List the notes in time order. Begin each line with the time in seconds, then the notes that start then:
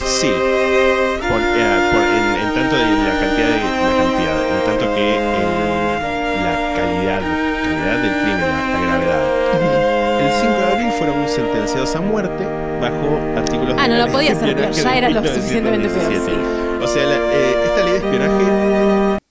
0.00 C4 G4 C5 D#5
1.19 D4 F4 A#4 F5
2.37 D#4 G5
3.00 D4
3.60 C4 C5
4.18 A#3
4.79 G#3 F5
6.00 A#3 D4 A#4
7.20 D#4 G5
7.78 D4
8.38 C4 C5
9.02 A#3
9.60 G#3 F5
10.80 A#3 D4 A#4
11.39 D#5
12.00 D#3 A#3 G4
15.59 A3 C4 F4
16.80 A#3 D5
18.01 G3 G4 D#5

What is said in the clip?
Sí. Eh, por- en, en tanto de la cantidad de la cantidad, en tanto que el, la calidad, calidad del crimen, la, la gravedad. El 5 de abril fueron sentenciados a muerte bajo artículos Ah, de no, la no ley podía de ser peor, ya era lo suficientemente peor, 1917. sí. O sea, la- eh, esta ley de espionaje